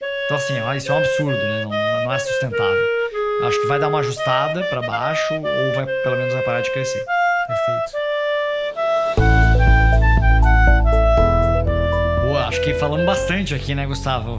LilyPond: \new Staff \with { instrumentName = "clarinet" } { \time 4/4 \tempo 4 = 144 cis''2 c''4 cis''4 | dis''4 cis''8 c''8 ais'4. gis'8~ | gis'2 dis''4 d''8 dis''16 f''16 | dis''4 d''4 c''2~ |
c''4 f''4 e''4 d''4~ | d''4 e''4 fis''4 g''4 | a''8 g''8 fis''4 e''2 | d''2 b'4 c''4 | }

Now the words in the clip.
Então, assim, isso é um absurdo, né? Não, não é sustentável. Acho que vai dar uma ajustada para baixo ou vai pelo menos vai parar de crescer. Perfeito. Boa, acho que falamos bastante aqui, né, Gustavo?